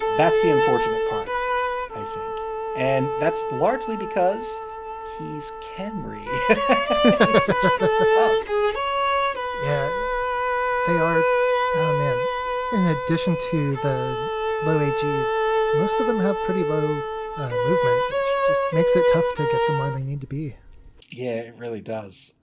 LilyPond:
\new Staff \with { instrumentName = "violin" } { \time 4/4 \tempo 4 = 96 a'2 b'4 a'4~ | a'1~ | a'2 b'8 cis''8 d''8 cis''8 | b'8 a'4 gis'8 cis''4 b'4~ |
b'1~ | b'2 a'2~ | a'1 | b'4 cis''4 b'4 ais'4 | }